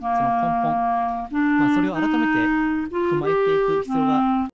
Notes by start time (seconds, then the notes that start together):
0.00 A#3
1.30 D4
1.91 D#4
2.90 F4
3.22 G4
3.85 C4